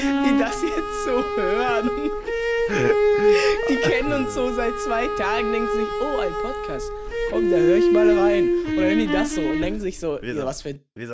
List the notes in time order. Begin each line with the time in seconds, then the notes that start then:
0.00 C#4
0.47 G#4
2.26 A#4
2.70 G#4
3.57 A#4
4.01 G#4
7.10 A#4
7.33 F4
8.64 D#4
9.06 D4
9.30 D#4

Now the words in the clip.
die das jetzt so hören. Die kennen uns so seit zwei Tagen, denken sich, oh, ein Podcast. Komm, da höre ich mal rein. Und dann hören die das so und denken sich so, ja, was für, Wieso?